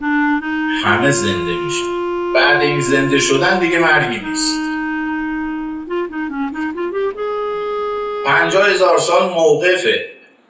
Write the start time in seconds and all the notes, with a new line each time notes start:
0.00 D4
0.40 D#4
0.83 F4
4.20 D#4
5.87 F4
6.09 D#4
6.29 C#4
6.51 D#4
6.74 F4
6.91 G4
7.14 G#4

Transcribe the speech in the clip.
همه زنده میشن. بعد این زنده شدن دیگه مرگی نیست. پنجاه هزار سال موقفه